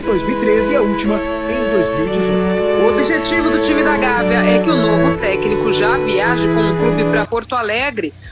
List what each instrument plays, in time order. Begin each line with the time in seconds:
0.00 cello G#3, viola E4, violin B4
1.04 cello A3, violin A4 C#5
2.05 cello F#3, viola F#4, violin D5
2.58 cello G#3
3.10 cello A3, viola E4, violin C#5
3.63 cello G#3
4.15 cello F#3, viola D4, violin D5
4.64 cello E3, viola E4, violin C#5
5.18 cello D3, viola F#4, violin B4
6.21 cello E3, viola E4, violin G#4
6.78 viola D4